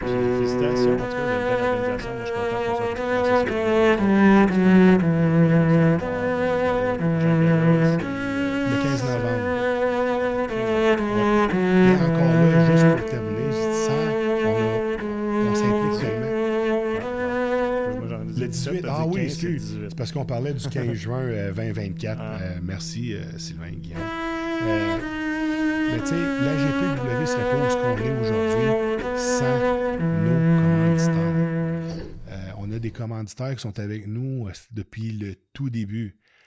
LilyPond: \new Staff \with { instrumentName = "cello" } { \time 4/4 \tempo 4 = 60 b,4 b4 ais4 b8 a8 | g8 fis8 e4 b4 e4 | cis'4 b4. a8 gis8 fis8 | e4 a2 gis4 |
a4 b4 e2~ | e1 | e'4 dis'4 cis'4 b4 | a4 b4 e2 | }